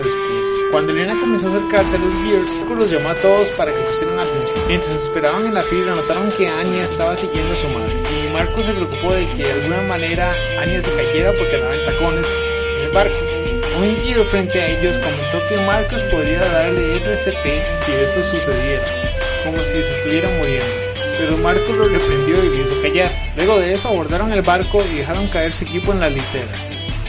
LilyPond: \new Staff \with { instrumentName = "clarinet" } { \time 4/4 \tempo 4 = 83 g'4. f'8 e'2 | b'4 a'2.~ | a'1~ | a'4 b'4 c''4 ais'4~ |
ais'1 | c''4 d''4 c''4 ais'8 c''8 | d''2~ d''8 c''8 b'4~ | b'4 c''8 gis'8 g'2 | }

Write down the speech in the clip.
despliegue. Cuando Elena comenzó a acercarse a los Gears, Marcos los llamó a todos para que pusieran atención. Mientras esperaban en la fila, notaron que Anya estaba siguiendo a su madre, y Marcos se preocupó de que de alguna manera Anya se cayera porque andaba en tacones el barco. Un giro frente a ellos comentó que Marcos podría darle RCP si eso sucediera, como si se estuvieran muriendo. Pero Marcos lo reprendió y le hizo callar. Luego de eso abordaron el barco y dejaron caer su equipo en las literas.